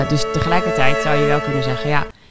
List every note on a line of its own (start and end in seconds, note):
0.00 2.11 A3
0.00 2.11 A4
0.00 2.08 C#5
0.00 2.06 E5